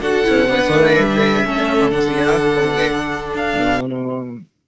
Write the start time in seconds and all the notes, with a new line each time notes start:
0.00 D4 F#4 A4 F#5
0.23 C#4 E4
0.48 B3 D4 B4
0.72 A3
0.94 G3 E5
1.44 A3 C#4 A4
1.90 D3 D4 F#5
3.33 D4 F5